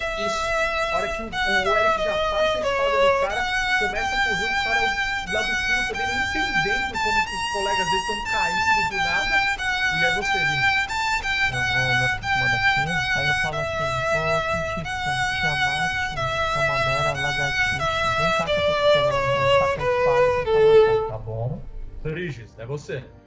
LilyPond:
\new Staff \with { instrumentName = "violin" } { \time 4/4 \tempo 4 = 91 e''2 fis''8 e''8 dis''4 | cis''4 fis''4 g''2 | fis''4 g''4. a''8 ais''4~ | ais''8 a''4 g''4 fis''4 g''8~ |
g''8 a''8 g''8 fis''4 g''4 fis''8~ | fis''8 e''2 fis''4.~ | fis''8 e''4. fis''4 e''4 | d''4 cis''4 b'4 a'4 | }